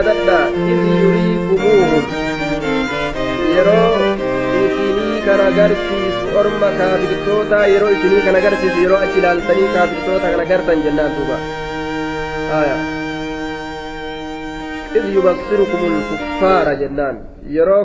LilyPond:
<<
  \new Staff \with { instrumentName = "violin" } { \time 4/4 \tempo 4 = 115 d''4 c''2 f''4 | g''4 f''4 dis''4 d''4 | c''4 dis''2 d''4 | dis''2~ dis''8 f''8 g''4 |
gis''4 g''4 f''2 | g''1~ | g''1~ | g''2 f''2 | }
  \new Staff \with { instrumentName = "violin" } { \time 4/4 ais'4 a'2 ais'4~ | ais'4 a'8 b'8 c''4. b'8 | g'2 f'2 | g'2~ g'8 gis'8 ais'4 |
c''4 g'4 c''4 ais'4~ | ais'1~ | ais'1~ | ais'4 c''2 ais'8 gis'8 | }
  \new Staff \with { instrumentName = "viola" } { \time 4/4 f'2. ais4 | dis'8 d'8 c'8 d'8 dis'8 f'16 g'16 gis'8 g'8 | dis'4. d'8 c'4 ais4~ | ais2. dis'4~ |
dis'2. d'4 | dis'1~ | dis'1~ | dis'2. d'4 | }
  \new Staff \with { instrumentName = "cello" } { \time 4/4 ais4 f2 d4 | dis4. d8 c8 dis8 f8 g8 | c4 c'8 ais8 gis8 f8 ais8 ais,8 | dis2. dis'8 d'8 |
c'4 ais4 gis4 ais4 | dis1~ | dis1 | dis'8 d'8 c'8 ais8 gis4 ais4 | }
>>